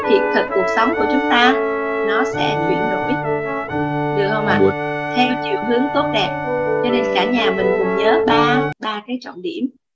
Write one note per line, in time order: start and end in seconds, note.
0.00 0.46 B3
0.00 0.46 D4
0.00 0.47 G#4
0.00 0.49 B4
0.46 0.91 C#4
0.46 0.95 E4
0.46 6.43 A4
0.46 0.93 E5
0.93 1.40 D4
0.93 1.38 D4
0.93 1.39 F#5
1.38 2.30 A3
1.38 2.33 C#4
1.38 2.33 E5
2.33 2.55 D3
2.33 3.44 D4
2.33 3.23 F#5
2.55 2.77 E3
2.77 3.00 F#3
3.02 3.22 D3
3.22 3.68 A3
3.22 3.68 E5
3.44 3.66 C#4
3.68 5.98 D3
3.68 7.35 D4
3.68 6.88 F#5
5.98 6.21 D4
6.22 6.44 C#4
6.44 6.64 B3
6.44 7.36 B4
6.64 6.87 A3
6.87 7.33 G3
6.87 8.25 E5
7.35 7.58 A3
7.35 7.57 C#4
7.35 8.72 A4
7.57 7.81 G3
7.57 7.80 B3
7.81 8.02 F#3
7.81 8.25 C#4
8.02 8.25 A3
8.25 8.72 D3
8.25 8.48 D4
8.25 8.72 F#5
8.49 8.72 C#4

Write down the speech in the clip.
Hiện thực cuộc sống của chúng ta nó sẽ chuyển đổi. Được không ạ? Theo chiều hướng tốt đẹp. Cho nên cả nhà mình cùng nhớ ba ba cái trọng điểm.